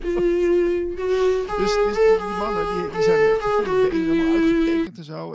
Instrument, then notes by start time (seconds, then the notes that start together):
viola
0.04 F4
0.97 F#4
1.48 G#4
1.95 A4
2.18 G#4
2.94 A4
3.40 G#4
3.66 F#4
3.90 E4